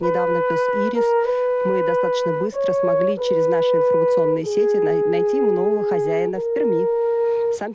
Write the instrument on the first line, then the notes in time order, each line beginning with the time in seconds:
horn
0.01 B4
0.94 A#4
1.24 B4
2.53 C#5
3.17 B4
4.43 G#4
6.34 A#4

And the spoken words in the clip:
недавно пес Ирис. Мы достаточно быстро смогли через наши информационные сети найти ему нового хозяина в Перми. Сам